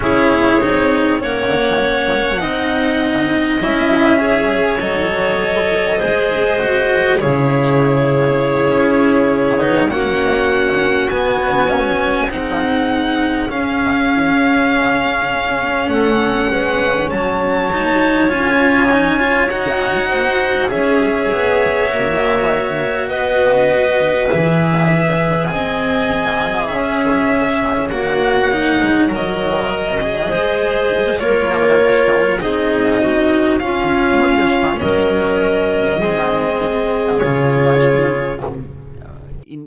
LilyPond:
<<
  \new Staff \with { instrumentName = "violin" } { \time 4/4 \tempo 4 = 50 cis''4 fis''2 e''4 | dis''2 cis''2~ | cis''16 fis''4 gis''4 fis''4 f''8.~ | f''4~ f''16 fis''4 a''4 gis''8.~ |
gis''16 fis''4 e''2 dis''8.~ | dis''16 e''4 gis''4 e''4 fis''8.~ | fis''16 dis''4.~ dis''16 cis''4 dis''4 | f''4 dis''2 cis''4 | }
  \new Staff \with { instrumentName = "clarinet" } { \time 4/4 gis'4 cis''4 dis''4. cis''8~ | cis''4 c''4 gis'2~ | gis'16 fis'2 gis'4.~ gis'16~ | gis'4~ gis'16 a'8 b'8 cis''4.~ cis''16~ |
cis''8. c''8 cis''2 b'8.~ | b'4~ b'16 dis''4 cis''4.~ cis''16~ | cis''4~ cis''16 c''8. ais'4 gis'8 fis'8 | f'4 ais'4 gis'2 | }
  \new Staff \with { instrumentName = "cello" } { \time 4/4 e'8 dis'8 cis'4 dis'4 e'8 gis'8 | a'4 gis'8 fis'8 e'2 | dis'16 cis'4 b8 cis'8 dis'4 cis'8.~ | cis'2~ cis'8. dis'8 f'8 dis'16 |
f'16 fis'4 gis'4 fis'4.~ fis'16~ | fis'16 gis'2. fis'8 dis'16~ | dis'16 ais'8. gis'4 f'4 dis'4 | cis'2 c'4 f'4 | }
  \new Staff \with { instrumentName = "double bass" } { \time 4/4 cis'8 c'8 ais4 c'4 cis'4 | fis4 gis4 cis4~ cis16 cis'8. | b16 ais4 b4 c'4 cis'8.~ | cis'4~ cis'16 a8 gis8 fis4 cis'8.~ |
cis'16 dis'4 cis'8 b8 ais4 b8.~ | b16 e4 c'4 cis'4 ais8. | gis16 fis4 gis8. ais4 c'4 | cis'4 fis4 gis4 cis4 | }
>>